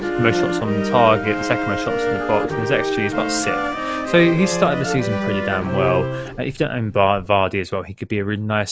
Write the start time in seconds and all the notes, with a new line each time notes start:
0.00 G#3 D4 F4 F5
0.29 F3
0.61 G3 D#4 A#4 D#5
0.92 F5
1.23 G#3 C5
1.86 A#3 D4 A#4
2.18 G#4
2.49 D#3 D#4 G4 G5
3.11 A3 C5 F5
3.42 B3 D4 D5
3.73 C4 D#4 D#5
4.05 G4 C5
4.36 F3 G#4 D5
4.67 D4 B4 D#5
4.83 A4 F5
4.97 G3 G4 B4 D5
5.29 F4
5.62 C3 E4 G4 C5